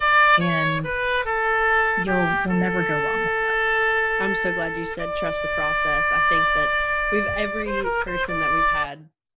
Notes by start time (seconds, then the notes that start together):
0.00 D5
0.40 C#5
0.84 B4
1.25 A4
2.06 G4
2.48 A4
4.99 D5
7.66 C5
7.83 A#4
8.06 C5
8.27 D5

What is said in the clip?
and you'll you'll never go wrong with that. I'm so glad you said trust the process. I think that we've every person that we've had